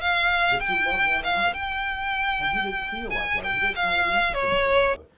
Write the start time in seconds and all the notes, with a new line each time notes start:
0.00 F5
0.59 G5
1.24 F5
1.53 G5
3.09 G#5
3.43 G5
3.75 F5
4.34 C#5